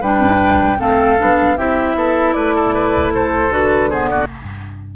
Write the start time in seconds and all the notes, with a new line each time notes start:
0.00 G3 D4 B4 G5
0.78 A3 C4 A4 F5
1.18 B3 D4
1.57 C4 E4 G4 E5
1.94 B3 A4
2.32 A3 B4 D5
2.55 A4
2.74 B4
3.14 A4 C5
3.50 D3 F#4 B4
3.89 B3 G#4 C5
4.08 F#4 D5